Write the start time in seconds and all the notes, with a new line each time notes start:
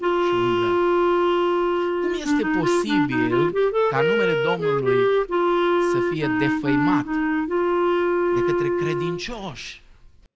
0.00 F4
2.22 D4
2.40 D#4
2.61 F4
2.86 D4
3.08 D#4
3.29 F4
3.52 G4
3.71 A4
3.94 A#4
4.59 G#4
4.82 G4
5.28 F4
6.17 D#4
6.60 D4
7.03 D#4
7.47 F4